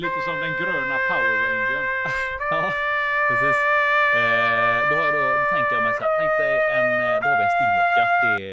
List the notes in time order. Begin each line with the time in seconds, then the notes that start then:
0.02 C5
2.39 D5
6.01 D#5
7.21 F5